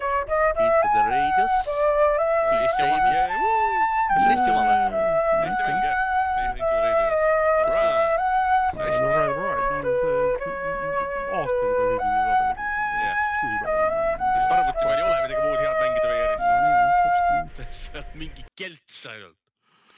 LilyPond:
\new Staff \with { instrumentName = "flute" } { \time 4/4 \tempo 4 = 110 cis''8 dis''8 e''8 gis''8 fis''4 d''4 | e''4 fis''4 a''4. g''8 | fis''4 e''4 fis''2 | e''4 dis''4 e''4 fis''4 |
dis''4 cis''4 b'4 cis''4~ | cis''4 b'4 fis''4 gis''4~ | gis''4 dis''8 e''8 fis''4 e''4 | dis''2 f''2 | }